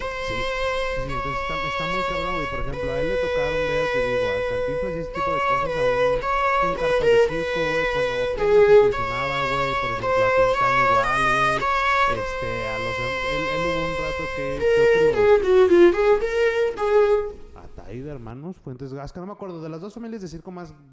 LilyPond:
\new Staff \with { instrumentName = "viola" } { \time 4/4 \tempo 4 = 111 c''2 cis''2~ | cis''4 b'2.~ | b'4. cis''4 b'4 cis''8~ | cis''8 b'8 ais'8 b'2 gis'8~ |
gis'8 cis''2 c''4 cis''8~ | cis''8 dis''4 cis''4 c''4.~ | c''2. ais'4 | gis'8 fis'8 f'8 gis'8 ais'4 gis'4 | }